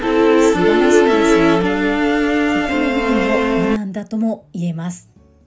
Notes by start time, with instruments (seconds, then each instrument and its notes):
0.00 cello C4, viola E4, violin A4
0.52 cello D4, viola F4
1.06 cello C#4, viola E4, violin E5
1.58 viola D4, cello D4
1.64 violin F5
2.68 cello A3, viola C4, violin C5